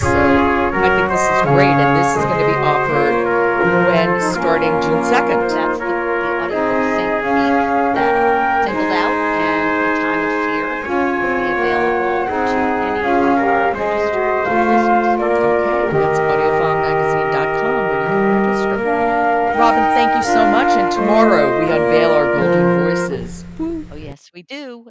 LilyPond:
<<
  \new Staff \with { instrumentName = "flute" } { \time 4/4 \tempo 4 = 83 cis''4. dis''8 f''4 dis''4 | cis''4 c''4 ais'4. c''8 | cis''4 dis''4 f''4 g''4 | gis''1 |
fis''2 f''4 dis''4 | f''4 d''4 dis''2~ | dis''2 f''4 g''4 | f''4 dis''4 d''4 c''4 | }
  \new Staff \with { instrumentName = "trumpet" } { \time 4/4 gis'4 ais'8 c''8 cis''4 c''4~ | c''8 ais'4 a'8 f'2 | ais'4 gis'2 ais'4 | c''2. cis''4~ |
cis''4 gis'4. ais'8 c''4~ | c''4 ais'2.~ | ais'1~ | ais'4 c''4 ais'2 | }
  \new Staff \with { instrumentName = "saxophone" } { \time 4/4 f'4 fis'4 gis'4. fis'8 | f'4.~ f'16 dis'16 cis'4. dis'8 | f'4 dis'4 cis'2 | dis'2. f'4~ |
f'4 dis'4 f'8 g'8 gis'8 fis'8 | f'2 g'2~ | g'2 d'4 dis'4 | f'1 | }
  \new Staff \with { instrumentName = "double bass" } { \time 4/4 cis'4 fis4 cis4 gis4 | ais4 f4 ais2~ | ais4 c'4 cis'4 ais4 | gis2. cis'8 c'8 |
ais4 c'4 cis'4 gis4 | a4 ais4 dis2~ | dis4 g4 ais4 dis'4 | d'4 a4 ais4 f4 | }
>>